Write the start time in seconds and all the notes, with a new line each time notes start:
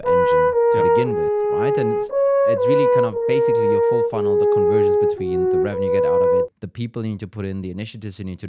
0.03 B4
0.53 A#4
1.04 G#4
2.09 C#5
2.56 B4
3.12 A#4
4.11 G#4
5.17 F#4
5.70 B4